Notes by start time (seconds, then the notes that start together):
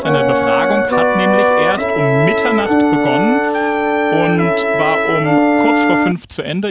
0.00 A#3 C#4 C#5 F#5
0.89 B3 F#4 B4 D5
1.76 C#4 E4 A4 E5
2.64 D4 F#5
3.53 G5
4.36 C#4 E4 E5
5.22 D4 F5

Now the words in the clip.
Seine Befragung hat nämlich erst um Mitternacht begonnen und war um kurz vor fünf zu Ende.